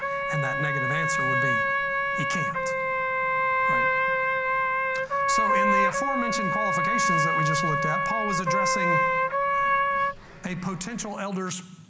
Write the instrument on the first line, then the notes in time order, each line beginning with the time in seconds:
trumpet
0.00 C#5
2.54 C5
5.10 C#5
5.48 C5
5.92 C#5
8.45 C5
9.31 C#5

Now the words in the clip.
And that negative answer would be, he can't. Right? So, in the aforementioned qualifications that we just looked at, Paul was addressing a potential elder's